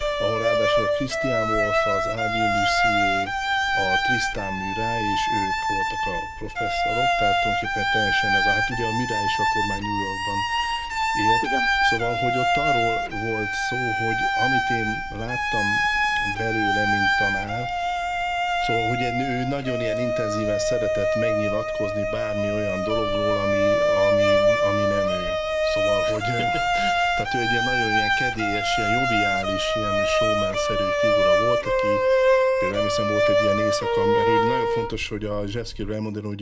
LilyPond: \new Staff \with { instrumentName = "violin" } { \time 4/4 \tempo 4 = 55 d''4 e''4 f''4 g''4 | a''2 f''4 g''4 | a''4 ais''4 a''8 g''8 f''4 | g''2 gis''4 g''4 |
f''2 dis''2~ | dis''4 d''2 dis''4 | f''4 g''4 f''4 dis''4 | d''4 c''4 d''4 ais'4 | }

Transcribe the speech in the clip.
ahol ráadásul a Christian Wolf, az Alvin Lucier, a Tristan Murray, és ők voltak a professzorok, tehát tulajdonképpen teljesen ez a, hát ugye a Murray is akkor már New Yorkban élt. Igen. Szóval, hogy ott arról volt szó, hogy amit én láttam belőle, mint tanár, Szóval, hogy ő nagyon ilyen intenzíven szeretett megnyilatkozni bármi olyan dologról, ami, ami, ami nem ő. Szóval, hogy tehát ő egy ilyen nagyon ilyen kedélyes, ilyen joviális, ilyen showman-szerű figura volt, aki Például emlékszem, volt egy ilyen éjszaka, mert úgy nagyon fontos, hogy a Zsevszkiről elmondani, hogy